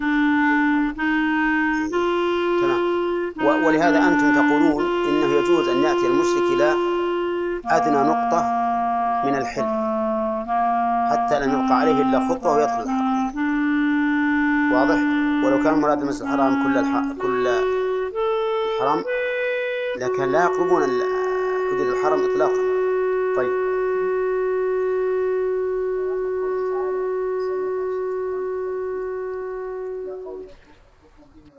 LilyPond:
\new Staff \with { instrumentName = "clarinet" } { \time 4/4 \tempo 4 = 63 d'4 dis'4 f'4. dis'8 | d'4 f'2. | ais2 a4 ais4 | c'4 ais8 c'8 d'2~ |
d'4 cis'4 fis'4 a'4 | b'4 fis'2.~ | fis'1~ | fis'1 | }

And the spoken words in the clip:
يبعدهم عن كلها إيه. تمام. ولهذا أنتم تقولون إنه يجوز أن يأتي المشرك إلى أدنى نقطة من الحل. حتى لم يبقى عليه إلا خطوة ويدخل الحرم. واضح؟ ولو كان مراد المسجد الحرام كل الح... كل الحرم لكن لا يقربون حدود الحرم إطلاقا. طيب. اما قوله تعالى يسألونك عن الشهر الحرام قتال فيه إلى قوله كفر به